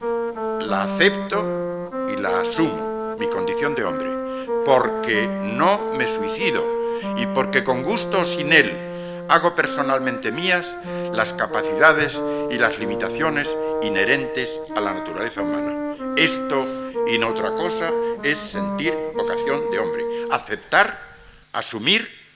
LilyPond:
\new Staff \with { instrumentName = "bassoon" } { \time 4/4 \tempo 4 = 94 ais8 a8 g4 f4 c'8 ais8 | a4 ais4 c'4 ais8 a8 | g4 a4 ais4 g4 | f2. c'4 |
f'4 f4 dis4 d4 | ais,4 dis2 dis'4 | d'4 c'4. ais8 a4 | ais8 gis8 g8 dis8 ais2 | }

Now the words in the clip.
la acepto y la asumo, mi condición de hombre, porque no me suicido, y porque con gusto o sin él hago personalmente mías las capacidades y las limitaciones inherentes a la naturaleza humana. Esto y no otra cosa es sentir vocación de hombre, aceptar, asumir